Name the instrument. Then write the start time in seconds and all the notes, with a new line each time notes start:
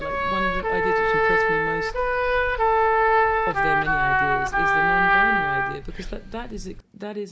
oboe
0.00 C#5
0.63 A4
1.94 B4
2.58 A4
3.54 G4
3.85 F#4
4.51 G4